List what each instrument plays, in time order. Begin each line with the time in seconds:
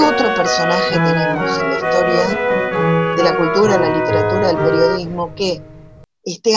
0.00 double bass A#3, trombone F#4, clarinet C#5, trumpet F#5
0.43 double bass B3, clarinet B4, trumpet D#5
0.89 double bass E3, trombone E4, trumpet G#5
1.15 trombone D#4
1.34 double bass F#3, trombone C#4, clarinet A#4, trumpet F#5
1.59 trumpet E5
1.80 double bass B3, trombone F#4, clarinet B4, trumpet D#5
2.05 double bass A#3
2.27 double bass G#3, trombone B3, trumpet E5
2.49 double bass F#3, trumpet D#5
2.70 double bass E3, trombone G#4, trumpet C#5
3.17 double bass F#3, trombone F#4, clarinet A#4
3.42 trombone E4
3.61 double bass B2, trombone D#4, clarinet F#4, trumpet B4
4.06 double bass G#2, clarinet G#4
4.54 double bass D#3, clarinet G4, trumpet A#4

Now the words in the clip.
otro personaje tenemos en la historia de la cultura, la literatura, el periodismo, que esté